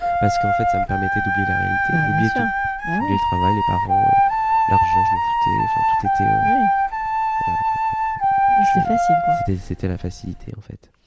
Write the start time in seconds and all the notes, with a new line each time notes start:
0.00 F5
0.88 G5
2.79 G#5
2.99 A#5
3.88 G5
4.29 A5
5.15 A#5
5.58 A5
6.03 G5
6.90 A5
8.20 G5
8.84 F5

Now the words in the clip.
parce qu'en fait, ça me permettait d'oublier la réalité. Bah, J'oubliais tout. Bah J'oubliais oui. le travail, les parents, euh, l'argent, je m'en foutais. Enfin, tout était. euh, Oui. euh, C'est facile, quoi. C'était, la facilité en fait.